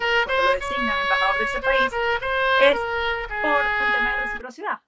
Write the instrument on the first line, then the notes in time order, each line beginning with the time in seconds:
oboe
0.00 A#4
0.28 C5
0.60 C#5
1.62 C5
1.91 A#4
2.21 C5
2.72 A#4
3.29 G#4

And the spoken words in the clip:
cuando lo designan embajador de ese país, es por un tema de reciprocidad.